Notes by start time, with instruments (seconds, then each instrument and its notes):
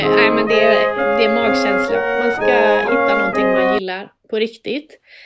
0.00 tuba G#3, trombone C4, horn D#4, trumpet G#4
0.45 trombone G#4, horn C5, trumpet D#5
0.95 tuba C#4, horn C#5, trumpet F5
1.45 tuba C4
1.87 tuba A#3, trombone A#4, trumpet F#5
2.36 tuba G#3, trombone D#4, horn C5, trumpet G#5
2.83 tuba A#3, trombone C#4, horn C#5, trumpet F5
3.32 tuba C4, trombone G#4, horn C5, trumpet D#5
3.56 trombone F#4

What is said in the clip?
nej, men det, är, det är magkänsla. Man ska hitta någonting man gillar på riktigt.